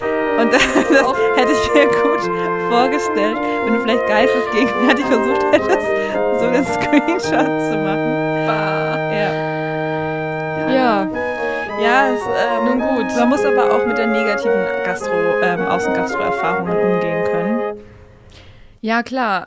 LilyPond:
<<
  \new Staff \with { instrumentName = "trumpet" } { \time 4/4 \tempo 4 = 108 dis''2 f''8 dis''8 d''4 | c''2 f''4 dis''4 | d''4 c''4 dis''4 f''4~ | f''4 g''2.~ |
g''1 | gis''4 b''8 ais''4. gis''4~ | gis''8 fis''8 f''4 fis''4 gis''4 | fis''4 f''4 dis''2 | }
  \new Staff \with { instrumentName = "horn" } { \time 4/4 ais'4 c''2 ais'4 | a'2 ais'4 c''4 | ais'8 gis'8 g'4 c''8 ais'8 c''4 | ais'1~ |
ais'1 | b'8 cis''8 dis''4 cis''4 dis''4 | c''4 cis''2 c''4 | ais'4 gis'8 ais'8 c''2 | }
  \new Staff \with { instrumentName = "trombone" } { \time 4/4 g'2 f'2~ | f'1~ | f'4 dis'8 d'8 c'16 d'16 dis'4. | d'4 dis'2.~ |
dis'1~ | dis'4 gis'4 fis'8 f'8 dis'4 | gis'2 ais'4 gis'4 | cis'8 dis'8 f'8 fis'8 gis'2 | }
  \new Staff \with { instrumentName = "tuba" } { \time 4/4 dis'8 d'8 c'8 ais8 a4 ais4 | f4 f'8 dis'8 d'8 c'8 ais8 a8 | ais8 b8 c'8 ais8 gis8 g8 gis8 f8 | ais4 dis2.~ |
dis2. dis'4 | b8 ais8 gis4 ais4 c'4 | gis4 cis'4 ais4 gis4 | ais8 c'8 cis'4 gis2 | }
>>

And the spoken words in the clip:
Und das Auch- hätte ich mir gut vorgestellt, wenn du vielleicht geistesgegenwärtig versucht hättest, so den Screenshot zu machen. Bah. Ja. Ja, Ja, es, ähm, nun gut. man muss aber auch mit der negativen Gastro, ähm, Außengastro-Erfahrungen umgehen können. Ja, klar.